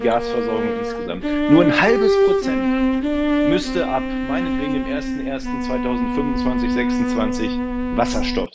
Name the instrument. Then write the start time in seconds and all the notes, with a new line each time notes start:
viola
0.00 A#3
1.22 D4
1.85 G4
2.42 C4
3.02 D4
3.64 C4
5.43 B3